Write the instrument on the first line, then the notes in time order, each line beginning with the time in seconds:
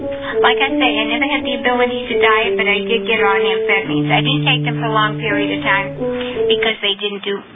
tuba
0.00 C#4
0.32 A3
0.68 D4
1.41 C#4
1.72 B3
2.11 A3
2.43 G3
3.15 A3
3.84 D3
5.28 D4
5.61 C#4
5.98 B3
6.34 A3